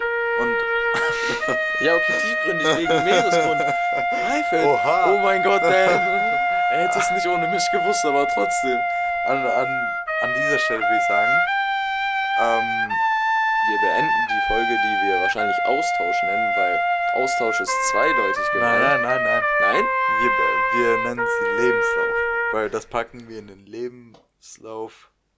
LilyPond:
\new Staff \with { instrumentName = "trumpet" } { \time 4/4 \tempo 4 = 85 ais'2 dis''2 | f''1~ | f''1~ | f''2~ f''16 dis''4 f''8.~ |
f''16 g''2 a''4.~ a''16~ | a''16 g''4. f''2~ f''16~ | f''4 c''4 d''4 dis''8 d''8 | c''2 ais'2 | }